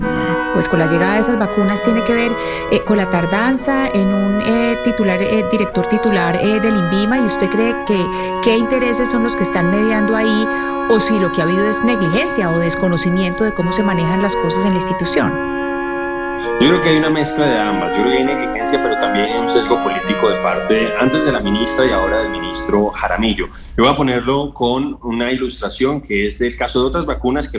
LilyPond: <<
  \new Staff \with { instrumentName = "flute" } { \time 4/4 \tempo 4 = 84 b'4 cis''4 dis''4 cis''4~ | cis''4 dis''2. | fis''4 gis''2 ais''4 | gis''1~ |
gis''2. ais''4~ | ais''4 gis''2. | fis''2 f''4 fis''8 f''8 | dis''2 cis''2 | }
  \new Staff \with { instrumentName = "oboe" } { \time 4/4 fis'2 b'2 | ais'4 b'2. | cis''4 dis''4 cis''2~ | cis''1~ |
cis''1~ | cis''2. d''4 | ais'2 gis'4 cis''4~ | cis''4 c''4 gis'2 | }
  \new Staff \with { instrumentName = "clarinet" } { \time 4/4 dis'4 cis'4 gis'2 | fis'1~ | fis'2 f'4 fis'4 | f'1~ |
f'2. fis'4~ | fis'4 f'2. | dis'4 cis'8 dis'8 f'8 dis'8 cis'4 | ais'4 gis'8 fis'8 e'2 | }
  \new Staff \with { instrumentName = "bassoon" } { \time 4/4 b4 ais4 gis8 fis8 e4 | fis4 b,2 b4 | ais4 c'4 cis'4 fis4 | cis'1~ |
cis'2. fis8 gis8 | ais8 fis8 cis'2 ais4 | dis'4 ais8 c'8 cis'8 c'8 ais8 gis8 | fis4 gis4 cis2 | }
>>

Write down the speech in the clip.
pues con la llegada de esas vacunas tiene que ver con la tardanza en un titular, director titular del INVIMA y usted cree que qué intereses son los que están mediando ahí o si lo que ha habido es negligencia o desconocimiento de cómo se manejan las cosas en la institución? Yo creo que hay una mezcla de ambas. Yo creo que hay negligencia, pero también hay un sesgo político de parte antes de la ministra y ahora del ministro Jaramillo. Yo voy a ponerlo con una ilustración que es del caso de otras vacunas que